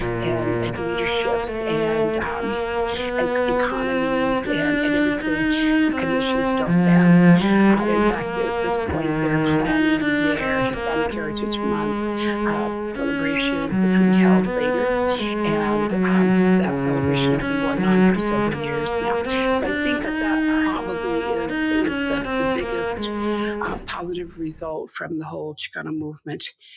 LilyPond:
\new Staff \with { instrumentName = "cello" } { \time 4/4 \tempo 4 = 81 ais,4 ais4 a4 ais4 | b4 c'4 d'4 dis'4 | c'4 f4 g8 gis8 ais4 | dis4 dis'8 d'8 c'8 ais8 gis4~ |
gis4. cis'4 fis4 b8~ | b8 gis4 fis4 cis4 cis'8 | fis8 gis8 ais4 c'8 d'8 dis'4 | ais4 dis'8 cis'8 c'8 ais8 gis4 | }